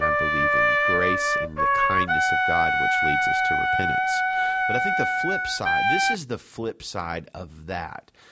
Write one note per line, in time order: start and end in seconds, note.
0.00 1.50 D5
1.56 2.07 C#5
2.07 5.65 F#5
5.65 6.15 G5